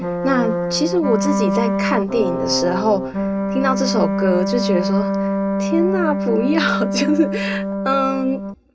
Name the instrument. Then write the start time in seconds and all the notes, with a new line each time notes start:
bassoon
0.00 F3
1.01 G3
2.07 C3
3.12 G3